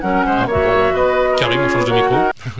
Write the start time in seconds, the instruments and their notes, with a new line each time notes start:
0.00 bassoon F#3, clarinet C#4, oboe A#4, flute F#5
0.25 bassoon G#3, oboe C5
0.45 bassoon A#3, clarinet F#4, oboe C#5, flute E5
0.92 bassoon B3, oboe B4, flute D#5
1.32 oboe A#4
1.40 clarinet F4, oboe G#4, flute C#5
1.53 bassoon C#4
1.76 bassoon B3
1.86 bassoon A#3, clarinet F#4, oboe C#5, flute F#5
2.10 bassoon D#4, oboe A#4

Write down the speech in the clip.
Ah, bon, Karim, on change de micro.